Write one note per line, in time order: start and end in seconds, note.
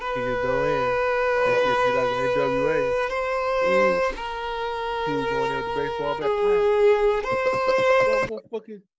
0.00 3.09 B4
3.09 4.12 C5
4.16 6.21 A#4
6.21 7.23 G#4
7.23 8.27 C5